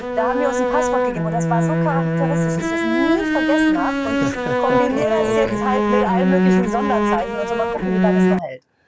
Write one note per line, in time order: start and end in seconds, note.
0.00 1.14 B3
1.14 2.59 E3
2.61 3.18 E4
3.18 3.75 D#4
3.75 4.33 C#4
4.34 4.90 B3
4.90 5.48 A3
5.49 6.06 G#3
6.06 6.64 F#3
6.64 7.19 G#3
7.19 7.76 A#3
7.81 8.39 F#3